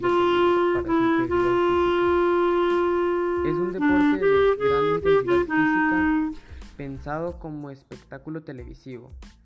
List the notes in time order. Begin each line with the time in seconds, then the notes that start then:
0.00 F4
0.84 E4
1.27 F4
3.77 D4
4.18 G4
4.56 G#4
5.02 G4
5.24 F4
5.46 D#4